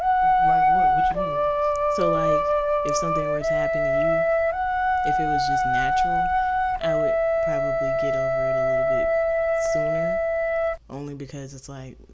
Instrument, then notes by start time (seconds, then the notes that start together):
flute
0.00 F#5
1.14 D5
3.40 E5
4.51 F#5
6.80 E5